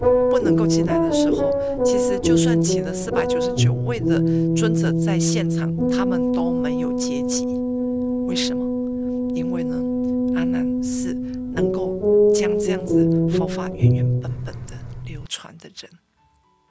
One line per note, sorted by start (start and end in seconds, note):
0.01 0.43 B3
0.43 0.87 E3
0.88 1.09 E4
1.09 1.31 D4
1.37 1.78 C#4
1.78 2.22 B3
2.23 2.66 E3
2.66 3.11 F#3
3.12 3.56 B3
3.56 4.00 B2
4.00 5.78 E3
5.78 11.55 B3
11.56 12.00 F#3
12.00 12.65 G#3
12.65 12.87 F#3
12.89 13.31 E3
13.31 13.76 F#3
13.81 14.25 B2